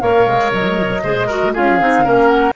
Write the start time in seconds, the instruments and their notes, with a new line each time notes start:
0.00 bassoon A#3, clarinet A#4, oboe C#5, flute F5
0.25 bassoon G#3
0.52 bassoon F#3, flute D#5
1.03 bassoon G#3, clarinet G#4, oboe C5
1.26 clarinet F#4, oboe A#4
1.53 bassoon C#4, clarinet F4, oboe G#4, flute F5
1.80 bassoon C4, clarinet D#4
2.04 bassoon A#3, clarinet C#4, oboe A#4
2.27 flute F#5